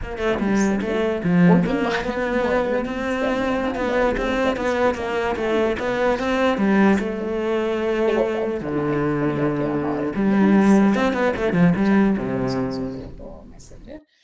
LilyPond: \new Staff \with { instrumentName = "cello" } { \time 4/4 \tempo 4 = 148 ais8 a8 g4 a4 f4 | ais4 b2 c'4~ | c'4~ c'16 b4 c'4 b8.~ | b16 ais4 a4 b4 c'8.~ |
c'16 g4 a2~ a8.~ | a4~ a16 d2~ d8.~ | d4 g2 c'8 b8 | a8 f8 g4 c2 | }